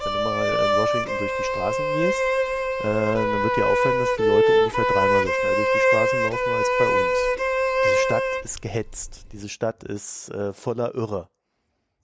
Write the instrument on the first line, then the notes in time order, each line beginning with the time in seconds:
violin
0.00 D5
1.07 C5
3.15 B4
4.17 A4
4.73 B4
5.25 C5
6.31 B4
7.37 C5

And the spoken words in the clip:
Wenn du mal in Washington durch die Straßen gehst, äh, dann wird dir auffallen, dass die Leute ungefähr dreimal so schnell durch die Straßen laufen als bei uns. Diese Stadt ist gehetzt, diese Stadt ist äh, voller Irre.